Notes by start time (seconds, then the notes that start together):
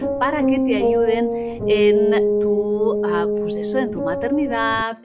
0.00 C#4
0.39 C4
0.79 A#3
1.60 G#3
3.95 C#4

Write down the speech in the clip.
para que te ayuden en tu, ah, pues eso, en tu maternidad,